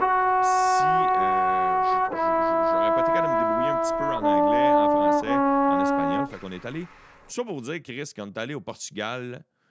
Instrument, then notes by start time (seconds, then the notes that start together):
trombone
0.00 F#4
2.12 E4
4.20 D4
5.24 C#4